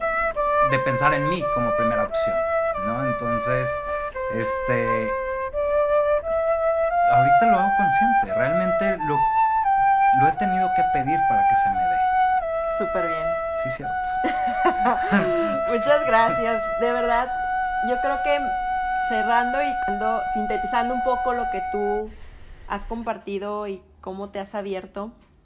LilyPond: \new Staff \with { instrumentName = "flute" } { \time 4/4 \tempo 4 = 87 e''8 d''8 c''4 d''4 e''4 | d''2 c''2 | d''4 e''4 f''4 g''4 | e''4 a''4 g''4 fis''4 |
g''4 fis''4 e''2 | fis''2 e''2~ | e''4 fis''2.~ | fis''1 | }